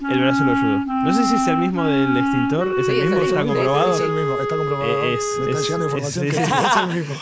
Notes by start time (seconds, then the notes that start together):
0.00 C#4
0.86 C4
1.73 C#4
2.57 F#4
3.47 G#4